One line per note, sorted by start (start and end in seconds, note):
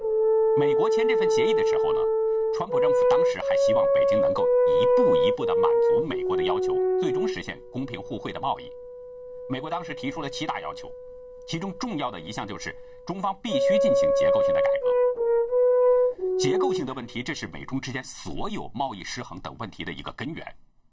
0.00 2.68 A4
2.68 3.36 B4
3.38 4.35 C#5
4.35 5.37 B4
5.38 6.06 A#4
6.09 7.37 F#4
7.37 13.44 B4
13.48 14.81 C#5
14.81 15.15 B4
15.16 15.48 A#4
15.48 16.15 B4
16.18 16.85 F#4